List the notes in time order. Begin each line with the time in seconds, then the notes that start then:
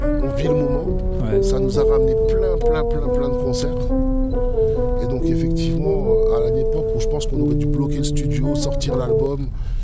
0.00 D4
0.20 C#4
0.45 B3
0.84 F#3
1.30 G3
1.74 A3
2.60 A#3
3.04 B3
3.88 C4
4.33 B3
4.52 A3
4.75 B3
5.20 E3
5.82 G3
6.03 A3
7.33 D3
8.43 D4
8.60 C#4
8.88 B3
9.05 A3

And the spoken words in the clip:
on vit le moment. Ouais. Ça nous a ramené plein, plein, plein, plein de concerts. Et donc effectivement, à l'époque où je pense qu'on aurait dû bloquer le studio, sortir l'album